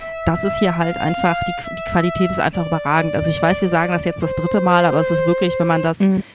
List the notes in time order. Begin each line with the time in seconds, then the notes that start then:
0.00 E5
0.81 F5
1.63 E5
2.52 D5
4.20 C5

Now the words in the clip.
das ist hier halt einfach, die, die Qualität ist einfach überragend. Also ich weiß, wir sagen das jetzt das dritte Mal, aber es ist wirklich, wenn man das mhm.